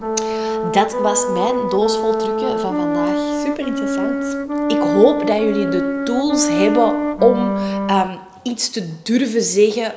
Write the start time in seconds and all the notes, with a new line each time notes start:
0.00 A3
0.90 B3
1.79 A3
2.68 D4
3.59 C#4
4.47 D4
5.36 C#4
6.27 D4
7.17 G3